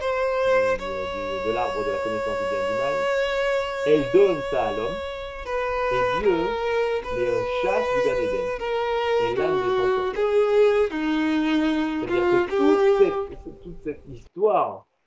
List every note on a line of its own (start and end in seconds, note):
0.00 0.78 C5
0.78 5.45 C#5
5.45 6.23 B4
6.24 7.02 A#4
7.04 8.59 B4
8.59 9.35 A#4
9.35 10.13 F#4
10.15 10.91 G#4
10.91 12.07 D#4
12.08 12.47 F4
12.49 13.27 G4